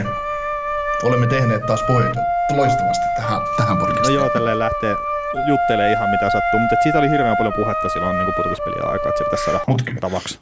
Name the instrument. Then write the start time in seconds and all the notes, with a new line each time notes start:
flute
0.03 D5
1.60 D#5
2.14 F5
3.21 D5
5.34 F5
7.49 D#5
8.57 D5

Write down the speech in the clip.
Okay. Olemme tehneet taas pohjata loistavasti tähän, tähän podcastiin. No joo, tälleen lähtee juttelee ihan mitä sattuu, mutta siitä oli hirveän paljon puhetta silloin niin pudotuspeliä aikaa, että se pitäisi saada Mut, tavaksi.